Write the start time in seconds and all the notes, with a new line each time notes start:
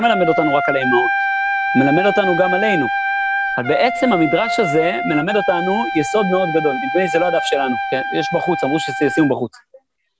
0.00 F5
0.80 G5
3.64 F5
5.27 G5